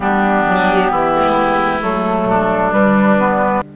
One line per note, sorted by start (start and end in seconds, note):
0.00 0.44 G3
0.00 1.80 B3
0.00 0.91 D4
0.00 1.81 G4
0.45 0.90 F#3
0.90 1.81 E3
0.90 2.27 E4
1.80 2.72 F#3
1.80 2.71 A3
1.80 2.72 A4
2.29 3.62 D4
2.71 3.17 G3
2.71 3.62 G3
2.71 3.62 B4
3.19 3.62 B3